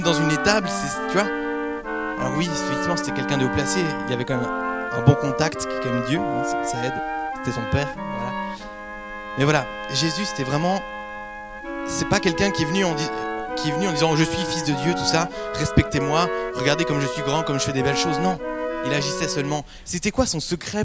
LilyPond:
<<
  \new Staff \with { instrumentName = "flute" } { \time 4/4 \tempo 4 = 98 d''2. c''4 | d''4 ais'2 c''4 | d''4 dis''4 f''4 g''4 | gis''4 ais''4 gis''2~ |
gis''1~ | gis''4 fis''2 gis''4 | fis''4 e''2 dis''4 | e''4 fis''4 dis''4 cis''4 | }
  \new Staff \with { instrumentName = "oboe" } { \time 4/4 fis'4 g'2 fis'8 g'8 | a'4 g'2 f'4~ | f'4 c''4 ais'2 | c''4 cis''4 c''2~ |
c''2. cis''4 | gis'4 cis''4 b'2 | ais'4 b'4 cis''4 b'4~ | b'4 cis''4 b'2 | }
  \new Staff \with { instrumentName = "clarinet" } { \time 4/4 d'8 c'8 ais8 c'8 d'4 dis'4 | d'2. c'4 | ais8 a16 d'16 g'4 f'4 dis'4~ | dis'1~ |
dis'2. e'4~ | e'2 dis'4 e'8 dis'8 | cis'4 gis'4 fis'2 | gis'4 cis'4 dis'8 e'8 fis'4 | }
  \new Staff \with { instrumentName = "bassoon" } { \time 4/4 d4 g8 a8 ais4 a8 g8 | fis4 g2 a4 | ais4 c'4 d'4 dis'4 | c'4 g4 gis2~ |
gis2. cis'4 | b4 a4 b4 e4 | fis4 gis4 ais4 b4 | gis4 ais4 b4 fis4 | }
>>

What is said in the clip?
dans une étable, tu vois. Alors oui, effectivement, c'était quelqu'un de haut placé. Il avait quand même un bon contact, qui est comme Dieu, hein, ça aide. C'était son père, voilà. Mais voilà, Jésus, c'était vraiment, c'est pas quelqu'un qui est venu en qui est venu en disant je suis fils de Dieu, tout ça, respectez-moi, regardez comme je suis grand, comme je fais des belles choses. Non, il agissait seulement. C'était quoi son secret